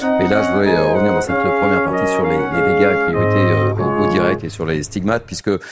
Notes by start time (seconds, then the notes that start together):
0.00 C4 D#4 D#5 F#5
0.33 C#4
0.61 G#3 D#4 C5 G#5
0.95 F#5
1.26 C#4 G#4 F5
1.87 F#3 A#4 D#5
2.23 F5
2.38 F#5
2.50 G#3 G#4 F5
3.12 G#2 C4 D#5
3.45 F#4
3.77 C#3 G#3 F4 C#5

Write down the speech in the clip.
Mais là, je voudrais revenir dans cette première partie sur les, dégâts et priorités au, direct et sur les stigmates, puisque